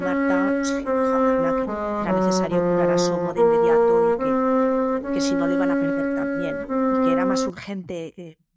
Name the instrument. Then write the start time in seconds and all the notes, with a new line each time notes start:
bassoon
0.00 C#4
0.85 C4
1.66 G#3
2.06 F#3
2.50 F3
3.36 A#3
4.17 C4
5.02 C#4
6.67 C4